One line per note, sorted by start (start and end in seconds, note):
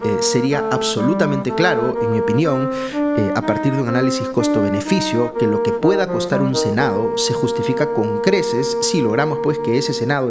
0.00 0.48 A#3
0.50 0.96 A3
0.96 1.44 G3
1.48 1.93 A3
1.93 2.42 A#3
2.43 2.91 C4
2.91 3.40 D4
3.40 3.85 D#4
3.85 4.34 C4
4.37 4.84 D4
4.84 5.33 D#4
5.33 5.80 A#3
5.80 6.04 D#3
6.06 6.30 F3
6.30 6.51 G3
6.51 6.75 D#3
6.77 10.15 A#3